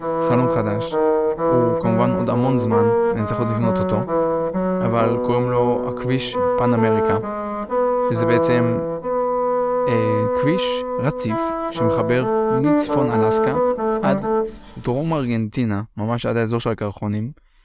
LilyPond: \new Staff \with { instrumentName = "bassoon" } { \time 4/4 \tempo 4 = 133 e2 dis4 e4 | fis4 b,4 ais4 gis4 | fis4 e4 fis4 b,4~ | b,2 b4 a4 |
gis4 b4 e2 | b1~ | b4 e'4 e4 a4 | d'8 d8 a4 b8 a8 g8 a8 | }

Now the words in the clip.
חלום חדש. הוא כמובן עוד המון זמן, ואני צריך עוד לבנות אותו, אבל קוראים לו הכביש פן אמריקה, שזה בעצם אה, כביש רציף שמחבר מצפון אלסקה עד דרום ארגנטינה, ממש עד האזור של הקרחונים,